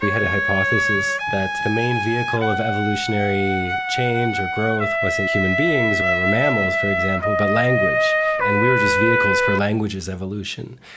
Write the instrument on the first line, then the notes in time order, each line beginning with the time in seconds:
trumpet
0.01 C#5
1.18 G#5
2.40 F#5
4.79 E5
7.21 D#5
8.40 B4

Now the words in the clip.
We had a hypothesis that the main vehicle of evolutionary change or growth wasn't human beings or mammals, for example, but language. And we were just vehicles for language's evolution